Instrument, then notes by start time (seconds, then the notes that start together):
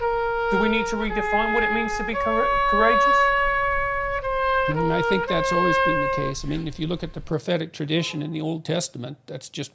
oboe
0.00 A#4
1.09 G#4
2.12 C#5
4.22 C5
4.74 A#4
5.27 C5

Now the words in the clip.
Do we need to redefine what it means to be courageous? Mm, I think that's always been the case. I mean, if you look at the prophetic tradition in the Old Testament, that's just